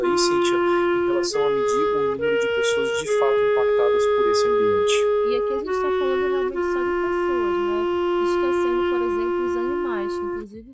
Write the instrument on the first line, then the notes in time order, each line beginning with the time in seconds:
clarinet
0.00 F4
1.30 G#4
2.18 A#4
3.04 G#4
5.64 F#4
6.52 F4